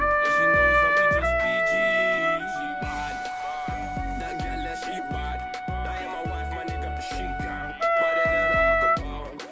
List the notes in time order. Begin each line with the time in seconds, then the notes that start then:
0.00 D5
1.22 E5
2.39 F#5
7.80 E5